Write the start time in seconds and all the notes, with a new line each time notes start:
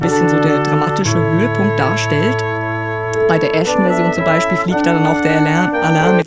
0.00 D3 D4 F#4 A4
1.03 A2 E4 A4 C#5
3.13 A3
3.63 B3 D4 D5
3.89 E5
4.16 C#4 E4
4.69 D4 F#5
5.72 A#3 A#4 G5
5.99 A3 C5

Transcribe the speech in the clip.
bisschen so der dramatische Höhepunkt darstellt. Bei der Ashton-Version zum Beispiel fliegt da dann auch der Alain, mit